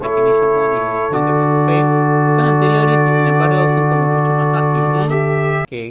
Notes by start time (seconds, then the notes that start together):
0.00 A3 E4 A4 C#5
1.09 D3 F#4 D5
5.09 G4 E5